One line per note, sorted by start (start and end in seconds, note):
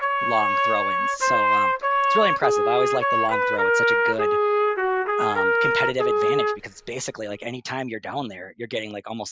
0.00 1.19 C#5
1.20 1.80 C5
1.81 2.40 C#5
2.42 3.00 G#4
3.00 3.29 C#5
3.29 3.58 B4
3.58 4.17 A#4
4.18 4.76 G#4
4.76 5.06 F#4
5.07 5.35 G#4
5.35 5.94 A#4
5.99 6.58 G#4